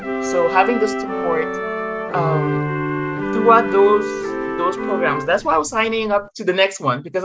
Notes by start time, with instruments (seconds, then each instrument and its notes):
0.00 double bass C4, clarinet C4 G4, trumpet E5
1.05 double bass F#3, clarinet A4, trumpet D5
1.59 clarinet A3
2.10 double bass D3, clarinet D4 G4, trumpet C5
2.64 clarinet F#4
3.16 double bass G3, clarinet G4, trumpet B4
3.71 double bass A3
4.20 double bass C4, clarinet E4, trumpet A4
4.74 double bass A3, clarinet C4, trumpet B4
5.02 trumpet C5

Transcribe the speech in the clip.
so having the support um throughout those those programs, that's why I was signing up to the next one because